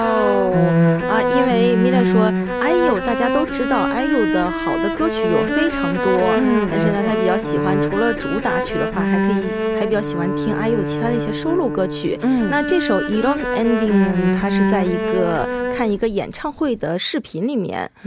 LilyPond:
\new Staff \with { instrumentName = "cello" } { \time 4/4 \tempo 4 = 121 b4 e4 b4 fis4~ | fis4 b4 c'4 cis'4 | dis'4 e'4 a4 d'8 cis'8 | b8 a8 gis8 e8 a4 d4 |
d'8 cis'8 b8 a8 g4 a4 | d1~ | d4 d'4. cis'8 b8 a8 | g8 fis8 g4 a4 b4 | }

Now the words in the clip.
哦啊！因为米勒说，IU 大家都知道，IU 的好的歌曲有非常多，嗯但是呢，没错他比较喜欢除了主打曲的话，还可以还比较喜欢听 IU 的其他的一些收录歌曲。嗯那这首《Elon Ending》呢，它是在一个看一个演唱会的视频里面，